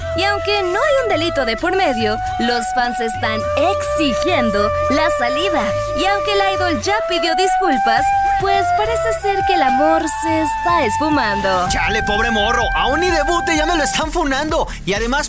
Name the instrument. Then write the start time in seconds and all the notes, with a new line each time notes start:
flute
0.00 E5
1.62 F#5
3.21 D5
6.84 E5
7.24 F#5
7.62 G5
8.45 F5
8.79 E5
9.21 G5
10.01 A5
11.63 G5